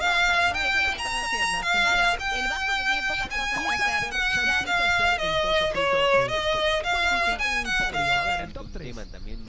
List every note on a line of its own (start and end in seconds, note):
0.00 0.53 F5
0.53 0.94 G5
0.98 1.62 A#5
1.62 2.16 F5
2.19 3.28 G5
3.30 4.10 G#5
4.10 4.65 F#5
4.66 5.18 F5
5.18 5.72 D#5
5.74 6.28 C#5
6.28 6.83 D#5
6.83 7.38 F5
7.38 7.64 G#5
7.64 7.91 F#5
7.93 8.47 F5